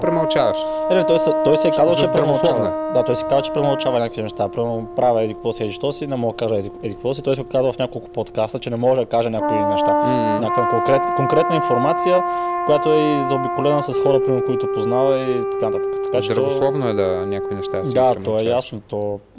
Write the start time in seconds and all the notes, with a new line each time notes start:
0.00 D#4
3.99 F4
9.35 D4
10.43 F4
13.90 G4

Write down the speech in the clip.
премълчаваш. Е, той, се- той си е казал, За че здравословно премълчава. е. Да, той си казва, че премълчава някакви неща. Примерно правя еди какво си, еди що си, не мога да кажа еди, еди какво си. Той се казва в няколко подкаста, че не може да каже някои неща. М. Някаква конкрет, конкретна информация, която е и заобиколена с хора, примерно, които познава и така нататък. Така, че Здравословно е да някои неща Да, то е ясно. То,